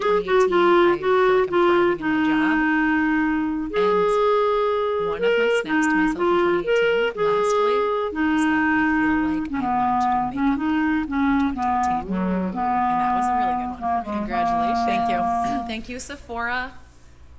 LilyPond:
\new Staff \with { instrumentName = "clarinet" } { \time 4/4 \tempo 4 = 122 gis'8 fis'8 f'4 fis'4 f'4 | dis'2.~ dis'8 gis'8~ | gis'2~ gis'8 ais'4 dis'8~ | dis'8 f'4 ais'4 gis'4.~ |
gis'8 dis'2~ dis'8. cis'16 b8~ | b4 cis'8 dis'4 cis'4 b8~ | b8 fis4 b2~ b8 | ais8 gis8 ais2. | }